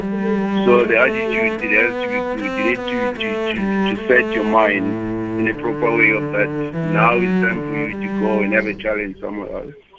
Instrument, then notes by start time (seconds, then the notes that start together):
cello
0.00 G3
0.81 A3
1.59 B3
2.39 C4
2.75 B3
3.16 A3
3.57 G3
3.95 A3
4.73 A2
5.54 D3
6.72 E3
7.11 F#3
7.54 D3
7.89 G3